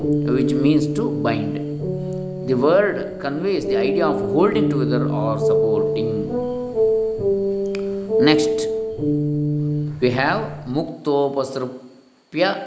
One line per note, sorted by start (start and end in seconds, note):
0.00 1.79 D3
1.81 3.60 F#3
3.63 4.51 G3
4.51 5.38 D3
5.38 6.28 A3
6.29 6.73 B3
6.73 7.18 A3
7.18 8.08 G3
8.08 8.97 A3
8.98 9.88 D3